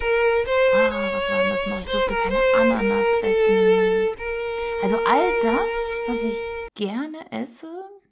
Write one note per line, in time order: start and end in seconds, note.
0.00 0.45 A#4
0.46 0.90 C5
0.90 1.83 C#5
1.87 2.08 C5
2.08 2.29 A#4
2.29 2.75 C5
2.77 3.22 A#4
3.22 4.14 A4
4.18 6.68 A#4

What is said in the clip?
Ah, was war denn das noch? Ich durfte keine Ananas essen. Also all das, was ich gerne esse,